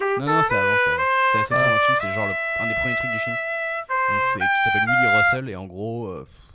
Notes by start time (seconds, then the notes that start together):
0.00 G4
0.26 A4
0.49 B4
0.98 C5
1.50 D5
2.00 E5
3.88 C5
4.39 G5
4.86 F5